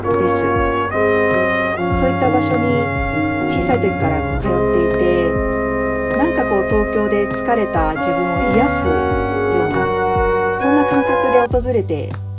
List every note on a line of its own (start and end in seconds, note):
0.00 0.92 A#3
0.00 0.90 C#4
0.00 0.88 F4
0.00 0.90 C#5
0.88 1.32 G#3
0.88 1.77 C4
0.88 8.82 G#4
0.88 1.76 D#5
1.32 1.76 F#3
1.76 2.21 F3
1.76 4.41 C#4
1.76 4.41 F5
2.24 2.67 D#3
2.67 3.11 C#3
3.12 3.54 D#3
3.54 3.98 F3
4.01 4.42 C#3
4.41 7.95 G#3
4.41 7.94 C4
4.41 7.95 D#5
7.94 9.70 C#4
7.94 8.39 C#4
7.94 8.83 F5
8.39 8.83 B3
8.83 9.71 A#3
8.83 9.27 F#4
8.83 10.60 F#5
9.30 9.72 G#4
9.72 10.60 F#3
9.72 11.04 F#4
9.72 10.59 A#4
10.59 11.46 C#4
10.59 11.46 B4
10.59 11.46 G#5
11.05 11.46 F4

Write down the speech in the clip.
です。そういった場所に小さい時から通っていてなんかこう東京で疲れた自分を癒すようなそんな感覚で訪れて